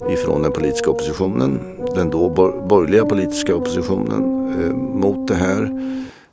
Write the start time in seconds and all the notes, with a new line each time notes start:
0.01 B3
0.58 A#3
1.17 F#3
1.79 B3
2.37 C#4
2.97 D4
3.57 B3
4.15 C4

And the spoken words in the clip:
ifrån den politiska oppositionen. Den då borgerliga politiska oppositionen mot det här.